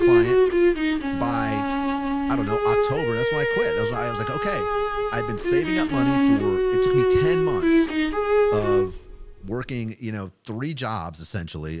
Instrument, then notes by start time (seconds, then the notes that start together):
viola
0.00 F4
0.24 F#4
0.52 F4
0.75 D#4
1.00 C#4
2.47 G#4
2.96 A#4
3.93 G#4
5.44 F4
5.63 D#4
5.89 C#4
6.40 F#4
7.62 E4
7.89 D#4
8.12 G#4
8.63 F#4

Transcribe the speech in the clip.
client by I don't know, October, and that's when I quit. That was when I was like, "Okay, I've been saving up money for it took me 10 months of working, you know, three jobs essentially.